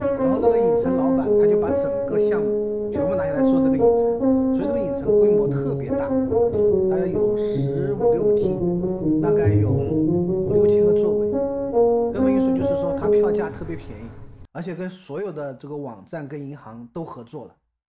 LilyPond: \new Staff \with { instrumentName = "tuba" } { \time 4/4 \tempo 4 = 143 cis'8 c'8 ais4 c'4 gis4 | cis'4 gis2 cis'4 | c'4 ais4 c'4 cis'4 | gis4 cis4 cis'8 c'8 ais8 gis8 |
fis4 gis4 cis4 ais8 gis8 | fis8 f8 fis8 dis8 gis8 gis,8 cis8 dis8 | f8 fis8 gis2 cis'4 | ais4 c'4 cis'4 gis4 | }